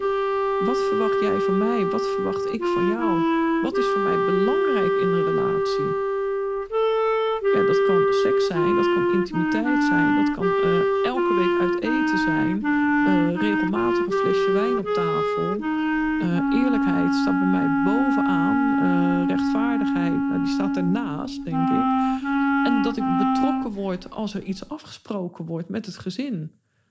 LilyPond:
\new Staff \with { instrumentName = "clarinet" } { \time 4/4 \tempo 4 = 81 g'2.~ g'8 f'8 | e'4 g'2.~ | g'4 a'4 g'4. f'8~ | f'8 dis'8 d'4 g'4 f'4 |
dis'4 d'4 dis'8 f'8 g'4 | gis'4 dis'4 cis'2~ | cis'1~ | cis'4 c'4 cis'4 c'4 | }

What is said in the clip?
Wat verwacht jij van mij? Wat verwacht ik van jou? Wat is voor mij belangrijk in een relatie? Ja, dat kan seks zijn, dat kan intimiteit zijn, dat kan eh, elke week uit eten zijn, eh, regelmatig een flesje wijn op tafel. Eh, eerlijkheid staat bij mij bovenaan, eh, rechtvaardigheid, nou, die staat ernaast, denk ik. En dat ik betrokken word als er iets afgesproken wordt met het gezin.